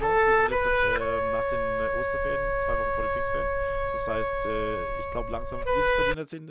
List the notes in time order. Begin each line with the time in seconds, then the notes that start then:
0.00 A4
0.51 B4
0.99 C#5
5.65 B4